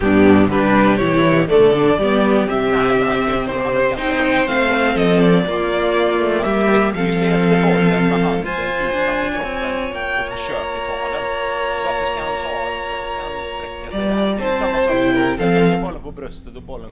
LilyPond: <<
  \new Staff \with { instrumentName = "violin" } { \time 4/4 \tempo 4 = 121 g'4 b'4 cis''4 d''4~ | d''4 e''2 c''4 | g''4 f''4 dis''8 d''4.~ | d''4 e''4 f''2~ |
f''4 gis''2. | g''8. ais''2.~ ais''16~ | ais''1~ | ais''4 a''4 g''4 f''4 | }
  \new Staff \with { instrumentName = "violin" } { \time 4/4 d'4 g'2 a'4 | g'1 | c''2 a'4 f'4~ | f'4 g'4 a'2~ |
a'4 c''4.~ c''16 cis''4~ cis''16~ | cis''1~ | cis''1 | d''4 c''4. ais'8 a'4 | }
  \new Staff \with { instrumentName = "viola" } { \time 4/4 b4 d'4 e'4 a8 d'8 | b4 c'2. | dis'4 c'2 ais4~ | ais2 c'2~ |
c'4 f'2.~ | f'1~ | f'1~ | f'2 e'4 c'4 | }
  \new Staff \with { instrumentName = "cello" } { \time 4/4 g,4 g4 e4 d4 | g4 c2. | c'4 a4 f4 ais4~ | ais8 a8 g4 f2~ |
f4 f'4 d'4 c'4 | ais1~ | ais1 | g4 c'4 c4 f4 | }
>>